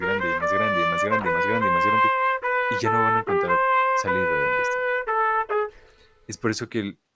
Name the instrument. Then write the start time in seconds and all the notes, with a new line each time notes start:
trumpet
0.00 A#4
0.19 C5
0.41 D5
1.10 C5
1.24 B4
1.60 C5
2.42 B4
2.84 A4
3.27 G4
3.47 C5
4.06 B4
5.06 A4
5.49 G#4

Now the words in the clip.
grande, y más grande, y más grande, y más grande, y más grande, y ya no van a encontrar salida de donde están. Es por eso que